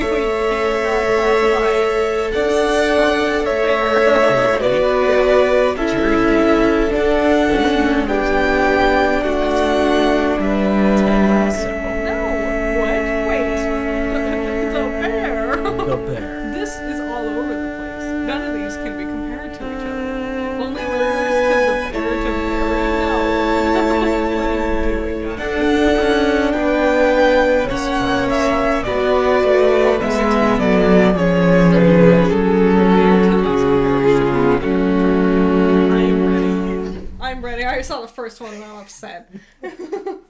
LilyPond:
<<
  \new Staff \with { instrumentName = "violin" } { \time 4/4 \tempo 4 = 52 e''2 fis''4 e''4 | d''4 e''4 fis''4 g''4 | fis''4 e''2.~ | e''2 fis''2~ |
fis''2 gis''4 a''4~ | a''2 fis''4 g''4 | fis''8 e''8 d''4 e''8 d''8 cis''8 b'8 | a'4 gis'4 fis'2 | }
  \new Staff \with { instrumentName = "violin" } { \time 4/4 cis''2 d''4 cis''4 | b'4 a'2 g'4 | fis'4 b'4 a'2~ | a'1~ |
a'2 b'4 cis''4~ | cis''2 a'4 b'4 | cis''4 b'4. a'8 gis'4~ | gis'8 fis'4 f'8 cis'2 | }
  \new Staff \with { instrumentName = "viola" } { \time 4/4 a'1 | fis'4 e'4 d'8 cis'8 d'4~ | d'2 cis'2~ | cis'2 d'2~ |
d'2. e'4~ | e'2 d'2 | cis'4 fis'4 b4 cis'4~ | cis'4.~ cis'16 b16 a2 | }
  \new Staff \with { instrumentName = "cello" } { \time 4/4 a2 d'4 a4 | b4 cis'4 d'4 b4 | a4 g4 a2~ | a2 d'2~ |
d'4 c'4 b4 a4~ | a2 d'8 cis'8 b4 | ais4 b8 a8 gis8 fis8 f4 | fis4 cis4 fis2 | }
>>